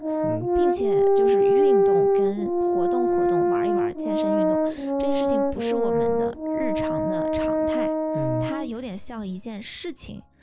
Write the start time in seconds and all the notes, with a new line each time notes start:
0.00 D#4
0.40 F4
0.76 G4
2.36 F4
3.95 D#4
4.75 C#4
5.54 A#3
6.34 D#4